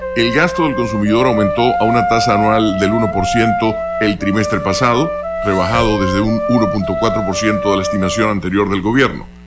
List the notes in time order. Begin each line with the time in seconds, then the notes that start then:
0.00 C5
1.05 D5
1.56 F5
2.60 E5
3.11 F5
3.62 E5
4.20 D5
5.22 E5
5.72 C5
6.25 D5
6.78 E5
7.31 D5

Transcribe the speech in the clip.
El gasto del consumidor aumentó a una tasa anual del 1% el trimestre pasado, rebajado desde un 1.4% de la estimación anterior del gobierno.